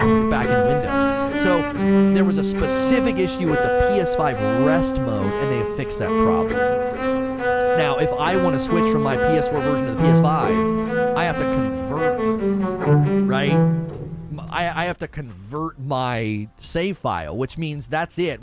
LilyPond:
\new Staff \with { instrumentName = "double bass" } { \time 4/4 \tempo 4 = 138 a4 b4 cis'4 d'4 | g2 c'2 | b2 c'2 | gis2 a4 b4 |
c'4 b2 c'4 | a4 b4 c'4 e4 | a4 b4 c'4. b8 | a8 g8 fis8 d8 g4 e4 | }